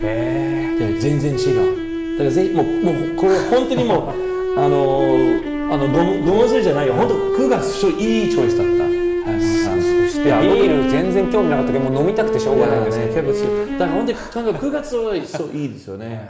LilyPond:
\new Staff \with { instrumentName = "viola" } { \time 4/4 \tempo 4 = 136 e'2. fis'4 | e'1~ | e'4~ e'16 fis'2 e'8.~ | e'16 d'2 a'4 g'8.~ |
g'2~ g'16 f'4.~ f'16~ | f'4 e'4 f'4 d'4 | c'4 b2 a4~ | a2 gis4 cis'4 | }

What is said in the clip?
へえで全然違う。だからぜひ、もう、もう、これ本当にもう、あのーあの、ゴム、ゴムするじゃないよ。本当9月、ちょいいチョイスだった。はい、そそしてビール全然興味なかったけどもう飲みたくてしょうがないんですけど、ね、結構違う。だから本当に、とにかく9月はそういいですよね。